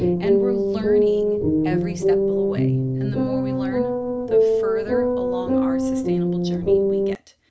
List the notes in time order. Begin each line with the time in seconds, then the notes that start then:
0.00 F3
0.22 G3
0.82 G#3
1.42 D#3
1.70 F3
2.01 G3
2.56 C3
3.15 C4
3.71 B3
4.28 A3
4.88 B3
5.47 C4
6.04 F3
6.65 G3